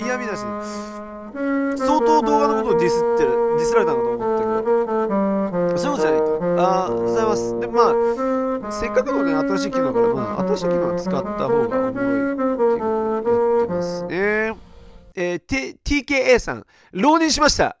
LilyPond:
\new Staff \with { instrumentName = "bassoon" } { \time 4/4 \tempo 4 = 136 gis2. cis'4 | c'8 ais8 a4 ais2~ | ais4. a4 ais8 a8 g8~ | g8 f4 dis4 f4 ais,8~ |
ais,4. ais4 c'4 gis8~ | gis8 cis'4. c'8 ais8 gis8 fis8 | f4 fis8 gis8 ais8 c'8 cis'4 | c'8 ais8 a4 ais4 f4 | }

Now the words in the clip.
嫌味なしで。相当動画のことをディスってる、ディスられたのかと思ったけど、そういうことじゃないと。あーございます。で、まあ、せっかくのね、新しい機能だから、まあ、新しい機能は使った方がおもろいっていうことでやってますね。えー T- TKA さん、浪人しました。